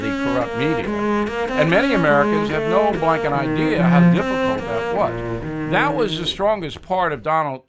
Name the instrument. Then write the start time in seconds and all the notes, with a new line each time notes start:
cello
0.00 C#4
0.41 A#3
0.86 G#3
1.27 A#3
1.48 C4
1.70 C#4
2.07 G#3
2.52 A3
2.95 A#3
3.34 D#3
3.77 F3
4.17 C4
4.58 A#3
5.00 A#2
5.41 D#3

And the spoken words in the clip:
the corrupt media, and many Americans have no blanket idea how difficult that was. That was the strongest part of Donald